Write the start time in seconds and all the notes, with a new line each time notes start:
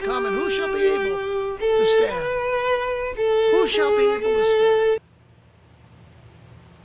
0.00 G4
1.60 A4
2.08 B4
3.17 A4
3.72 G#4
4.21 A4